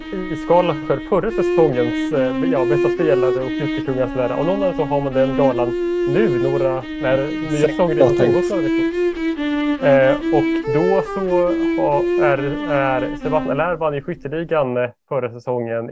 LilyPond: \new Staff \with { instrumentName = "viola" } { \time 4/4 \tempo 4 = 141 dis'2. f'4 | dis'4 c'4 f'4 fis'4 | dis'4 cis'2. | c'4 f'2. |
dis'2~ dis'8 f'4. | e'4 f'8 e'8 d'4 c'8 d'8 | e'4 a'4 g'8 f'8 e'4 | f'4 d'2 c'4 | }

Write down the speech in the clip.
prisskala för förra säsongens eh, ja, bästa spelare och skyttekungar. Av någon anledning så har man den galan nu, några, när nya säsongen redan pågått några veckor. Eh, och då så har, är, är Sebastian Allaire vann ju skytteligan eh, förra säsongen